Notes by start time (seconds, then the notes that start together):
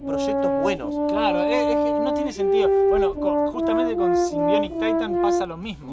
0.00 C#4
0.81 D4
2.35 G4
3.15 D4
3.52 E4
3.91 F4
4.30 D4
4.69 E4
5.05 F4